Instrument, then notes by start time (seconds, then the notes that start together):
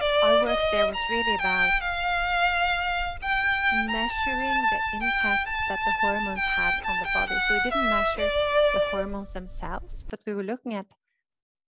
violin
0.00 D5
0.46 D#5
0.93 A#5
1.38 G5
1.80 F5
3.21 G5
3.87 A#5
4.10 A5
5.00 G5
5.45 A5
6.35 G5
6.83 A5
7.04 G5
7.26 F#5
7.70 E5
8.18 D5